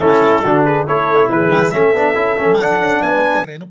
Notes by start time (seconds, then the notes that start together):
0.00 A3 C#4 E4 A4
0.43 D3 D4 F#4
0.64 G#4 B4
0.87 A3 E4 A4 C#5
1.28 E3 G#4 B4
1.70 A3 C#4 A4 E5
1.93 B3 D4
2.14 C#4 E4
2.37 A3 C#4
2.58 D4 F#5
2.79 C#4
3.02 B3 B4 G#5